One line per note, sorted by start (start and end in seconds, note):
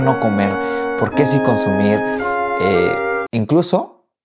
0.00 1.09 A#3
0.00 1.10 C#4
0.00 1.11 A#4
0.00 1.09 F#5
1.10 2.19 C4
1.10 2.20 D#4
1.10 2.72 G#4
1.10 2.18 G#5
2.18 3.27 C#4
2.18 2.73 F4
2.18 3.27 F5
2.72 3.27 G4
2.72 3.27 A#4